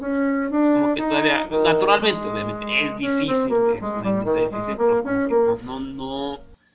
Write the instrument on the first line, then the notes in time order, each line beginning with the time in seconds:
bassoon
0.00 C#4
0.50 D4
0.97 D#4
1.49 D#3
2.00 G#3
3.00 C#4
3.26 C4
3.49 A#3
3.81 G#3
4.03 G3
4.24 D#3
4.51 G#3
4.77 A#3
5.04 C#4
5.29 A#3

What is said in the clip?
Sí como que todavía, naturalmente, obviamente, es difícil, es una industria difícil, pero como que no, no, no,